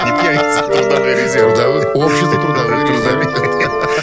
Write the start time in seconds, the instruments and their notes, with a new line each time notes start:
0.00 tuba D4, trombone F4, horn E5, trumpet F5
0.34 trombone A4, horn D5
0.66 tuba G3, trombone A#4, trumpet E5
1.30 tuba A3, trombone A4, horn C#5
1.63 trombone G4
1.99 tuba D3, trombone F4, horn A4, trumpet D5
2.67 trombone D4, tuba D4
3.01 tuba C4, trombone E4
3.32 tuba B3, trombone F4, horn G#4
3.67 tuba A3, horn A4